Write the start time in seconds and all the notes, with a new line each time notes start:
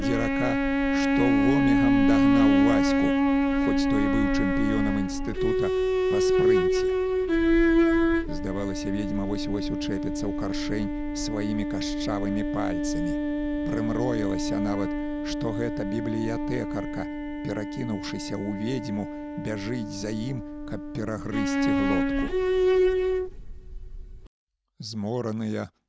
0.00 C#4
5.35 F#4
7.28 E4
8.25 D4
21.31 C#4
22.28 F#4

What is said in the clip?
дзірака, што вомігам дагнаў ваську, хоць той быў чэмпіёнам інстытута па спрынце. Здавалася, ведьма вось-вось учэпіцца ў каршэнь сваімі кашчавымі пальцамі. Прымроілася нават, што гэта бібліятэкарка, перакінуўшыся ў ведьму, бяжыць за ім, каб перагрысці глотку. Змораныя